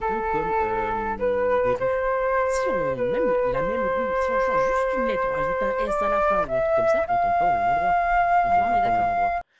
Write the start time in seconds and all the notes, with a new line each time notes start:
0.01 A4
1.18 B4
1.79 C5
2.96 B4
3.53 C5
5.87 D5
6.47 E5
7.07 F5